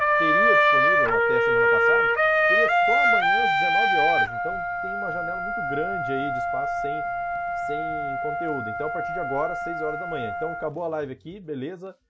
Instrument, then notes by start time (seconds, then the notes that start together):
trumpet
0.00 D5
1.10 A#4
2.16 D#5
2.68 F5
3.21 G5
4.27 F5